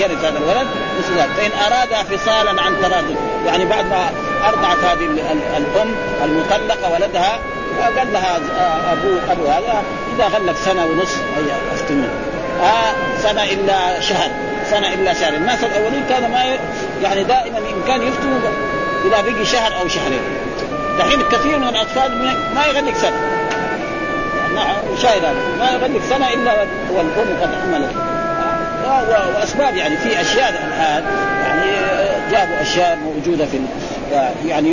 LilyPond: \new Staff \with { instrumentName = "oboe" } { \time 4/4 \tempo 4 = 58 cis''2 d''4 a'4 | d''4 b'2 cis''4 | dis''4 cis''2. | c''4 gis'2.~ |
gis'4 cis''2. | d''4 e''4 a'4 d''4 | b'4 cis''4 b'8 fis'8 e'4 | fis'8 gis'4. g'4 gis'4 | }